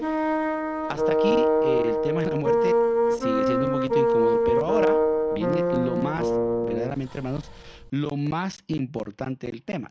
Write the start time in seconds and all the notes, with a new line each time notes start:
0.00 D#4
0.95 D#3
2.43 A#3
3.20 C4
3.89 A#3
4.66 D#3
5.39 F3
6.16 A#2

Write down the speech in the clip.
Hasta aquí eh, el tema de la muerte sigue siendo un poquito incómodo, pero ahora viene lo más, verdaderamente hermanos, lo más importante del tema.